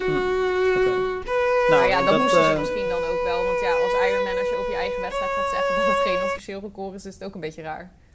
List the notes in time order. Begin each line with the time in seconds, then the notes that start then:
0.00 F#4
1.26 B4
1.91 C#5
2.56 B4
5.10 C#5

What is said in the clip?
Hmm. Oké. Nou, maar ja, dat, moesten ze eh, misschien dan ook wel. Want ja, als Ironman, als je over je eigen wedstrijd gaat zeggen dat het geen officieel record is, is het ook een beetje raar.